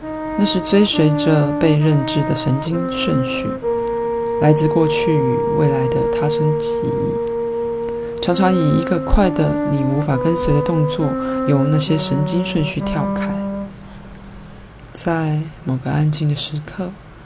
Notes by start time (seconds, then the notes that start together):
0.00 D#4
0.92 D4
1.78 D#4
2.70 C4
3.61 A#3
8.29 C4
9.18 D4
10.09 B3
10.98 C4
11.85 F#3
12.78 G3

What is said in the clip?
那是追随着被认知的神经顺序，来自过去与未来的他生记忆，常常以一个快的你无法跟随的动作，由那些神经顺序跳开。在某个安静的时刻，